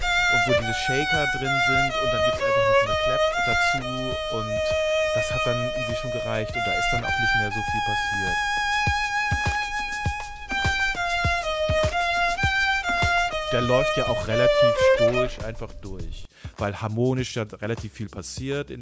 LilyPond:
\new Staff \with { instrumentName = "violin" } { \time 4/4 \tempo 4 = 126 f''4 d''16 fis''4.~ fis''16 f''4 | dis''4 cis''4 dis''4 f''4 | dis''1~ | dis''4.~ dis''16 f''4 g''4 gis''16~ |
gis''1~ | gis''2 g''4 f''4 | dis''4 f''4 g''4 f''4 | dis''2 d''4 c''8 d''16 dis''16 | }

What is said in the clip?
Und wo diese Shaker drin sind. Und dann gibt es einfach noch eine Clap dazu. Und das hat dann irgendwie schon gereicht. Und da ist dann auch nicht mehr so viel passiert. Der läuft ja auch relativ stoisch einfach durch, weil harmonisch ja relativ viel passiert in